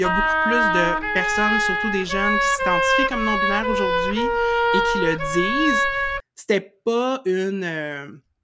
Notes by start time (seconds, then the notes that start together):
0.03 D#4
1.01 G#4
2.09 C#5
2.58 C5
3.10 C#5
3.62 B4
4.15 A#4
5.19 C#5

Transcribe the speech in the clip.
y a beaucoup plus de personnes, surtout des jeunes, qui s'identifient comme non-binaires aujourd'hui et qui le disent. C'était pas une euh,